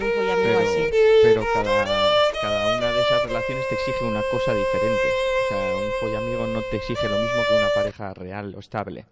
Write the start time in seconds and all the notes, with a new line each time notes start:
0.00 A#4
0.91 A4
1.40 A#4
1.64 C5
1.85 D5
2.34 D#5
2.80 D5
3.27 C5
6.95 D5